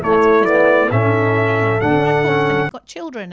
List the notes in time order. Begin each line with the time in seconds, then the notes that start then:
0.00 A3 E4 C#5
0.44 B3 D5
0.90 A2 C#4 A4 E5
1.80 D3 D4 F#5
2.25 C#4